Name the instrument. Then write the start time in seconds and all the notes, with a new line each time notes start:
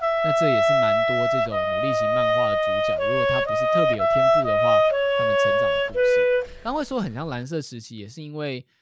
clarinet
0.00 E5
1.50 D#5
2.98 C#5
3.46 D#5
3.97 E5
4.43 D#5
4.91 C#5
5.94 B4